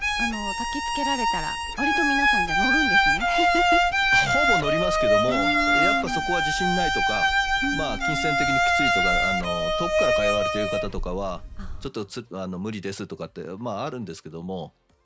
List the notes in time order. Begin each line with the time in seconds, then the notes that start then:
0.00 G#5
0.32 A#5
1.77 G#5
2.47 G5
3.20 F5
3.92 G5
4.26 F5
4.63 D#5
5.31 F5
6.06 G5
7.99 F5
9.44 D#5